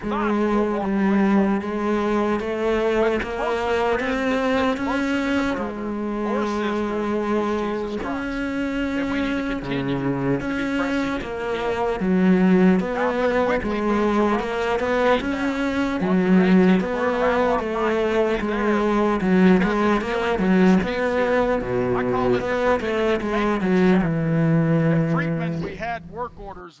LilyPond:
\new Staff \with { instrumentName = "cello" } { \time 4/4 \tempo 4 = 75 gis4 g4 gis4 a4 | ais4 c'4 cis'4 gis4~ | gis2 cis'2 | cis4 cis'4 ais4 fis4 |
b4 gis4 ais8 b8 cis'4 | fis4 b4 a4 gis4 | fis8 gis8 ais8 fis8 b4 b,4 | b8 a8 gis8 fis8 e2 | }